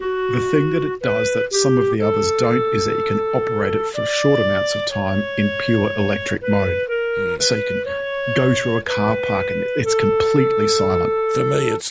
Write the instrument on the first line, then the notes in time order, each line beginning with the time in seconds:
clarinet
0.00 F#4
1.00 B4
1.50 G4
1.98 A4
3.93 D5
4.90 C#5
6.42 B4
6.88 A#4
7.39 B4
7.85 C#5
8.85 B4
9.84 A4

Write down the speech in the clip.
The thing that it does that some of the others don't is that you can operate it for short amounts of time in pure electric mode. Mm. So you can go through a car park and it's completely silent. For me, it's